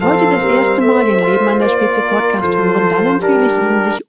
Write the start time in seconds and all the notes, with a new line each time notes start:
0.00 F3 C4 A4 F5
0.39 G3 A#4
0.80 A3 C5 E5
1.23 F4
1.60 A#3 D5
2.01 A#4
2.40 F3 A4 C5
3.18 G3 D4 G4 A#4